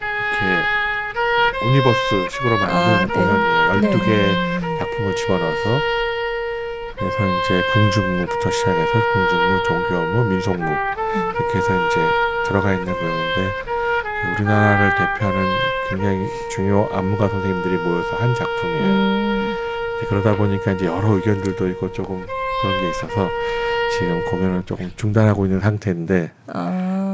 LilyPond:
\new Staff \with { instrumentName = "oboe" } { \time 4/4 \tempo 4 = 78 gis'4. ais'8 c''4 cis''8 c''8 | ais'4 c''4 ais'2~ | ais'4 c''4.~ c''16 ais'4~ ais'16~ | ais'4.~ ais'16 g'8 a'8 ais'4~ ais'16~ |
ais'8. c''4 ais'8 gis'8 g'4 c''16~ | c''8. ais'2.~ ais'16~ | ais'1~ | ais'4 c''4 ais'2 | }